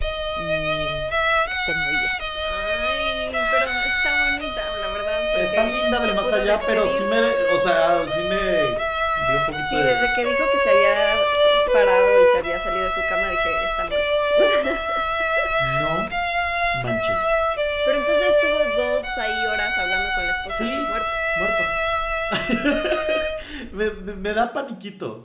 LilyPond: \new Staff \with { instrumentName = "violin" } { \time 4/4 \tempo 4 = 82 dis''4. e''8 fis''4 dis''4~ | dis''8 e''8 fis''4 dis''2~ | dis''4 cis''2 dis''4 | e''4 fis''4 cis''4 d''4 |
b'4 e''2 d''4 | e''2 f''4 e''4 | d''2 fis''2 | e''2. dis''4 | }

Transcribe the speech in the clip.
y que estén muy bien. Ay, pero está bonita, la verdad. Está linda del más allá, despedir. pero sí me, o sea, sí me dio un poquito Sí, de... desde que dijo que se había parado y se había salido de su cama, dije, está muerto. no manches. Pero entonces estuvo dos ahí horas hablando con la esposa. Sí, muerto. Muerto. me, me, da paniquito.